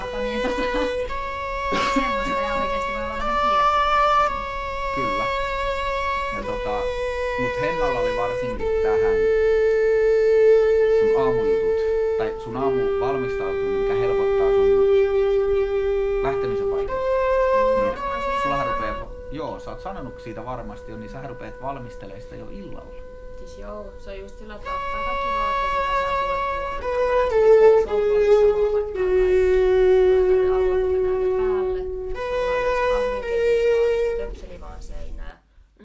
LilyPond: \new Staff \with { instrumentName = "viola" } { \time 4/4 \tempo 4 = 56 b'4 cis''2 d''4 | cis''2 b'2 | a'2.~ a'8. g'16~ | g'2.~ g'8. c''16~ |
c''8. cis''4 b'2~ b'16~ | b'2. cis''4~ | cis''4 b'8 a'8 gis'4 fis'4~ | fis'2 b'4 ais'4 | }